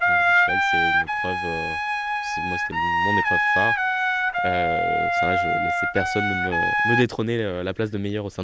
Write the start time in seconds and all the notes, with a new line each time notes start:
0.00 F5
0.48 G5
1.07 G#5
2.71 A#5
3.24 G#5
3.77 F#5
4.33 F5
5.94 F#5
6.50 G#5